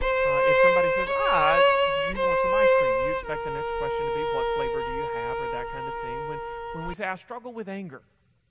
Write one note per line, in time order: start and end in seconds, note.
0.01 1.06 C5
1.06 2.13 C#5
2.15 3.22 C5
3.22 6.94 A#4